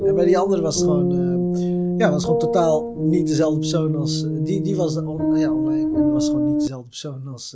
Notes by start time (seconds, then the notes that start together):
0.00 G3
0.75 F3
2.23 A#3
2.95 D#3
5.18 D#4
5.94 D4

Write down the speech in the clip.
En bij die andere was het gewoon. ehm, ja, was gewoon totaal niet dezelfde persoon als. eh, die, die was on- ja, online. En er was gewoon niet dezelfde persoon als.